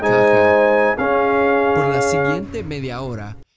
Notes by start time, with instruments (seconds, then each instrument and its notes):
0.00 tuba G#3, trombone D#4, horn C5, trumpet G#5
0.97 tuba C#4, trombone C#4, horn G#4, trumpet F5